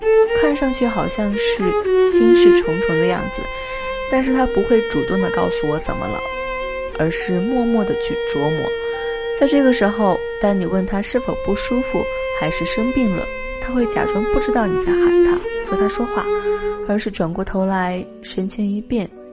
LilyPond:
\new Staff \with { instrumentName = "viola" } { \time 4/4 \tempo 4 = 113 a'8 ais'8 c''4. ais'8 gis'8 fis'8 | f'4 ais'4 c''2 | ais'2. c''4~ | c''4 ais'2.~ |
ais'1~ | ais'4 c''2.~ | c''2 gis'4. fis'8 | f'4 ais'8 g'8 gis'2 | }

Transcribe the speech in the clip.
看上去好像是心事重重的样子，但是他不会主动的告诉我怎么了，而是默默的去琢磨。在这个时候，当你问他是否不舒服，还是生病了，他会假装不知道你在喊他，和他说话，而是转过头来，神情一变，